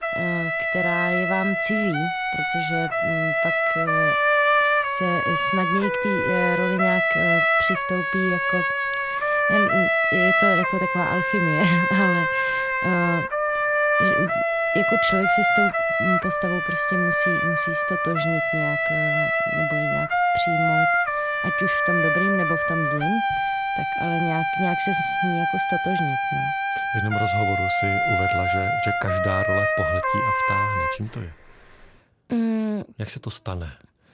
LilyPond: \new Staff \with { instrumentName = "trumpet" } { \time 4/4 \tempo 4 = 62 e''2 fis''4 e''4 | d''4 cis''4 b'4 e''4 | cis''4. d''8 e''4 c''4~ | c''4.~ c''16 d''4 e''4 f''16~ |
f''16 e''8 d''2 e''4~ e''16~ | e''8. f''4 d''2 g''16~ | g''1 | f''2 dis''4 c''4 | }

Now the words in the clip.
která je vám cizí, protože mm, pak se snadněji k té roli nějak přistoupí jako je to jako taková alchymie, ale jako člověk se s tou postavou prostě musí, musí stotožnit nějak nebo ji nějak přijmout, ať už v tom dobrým nebo v tom zlým, tak ale nějak, nějak se s ní jako stotožnit, no. V jednom rozhovoru si uvedla, že, že každá role pohltí a vtáhne. Čím to je? Mm, Jak se to stane?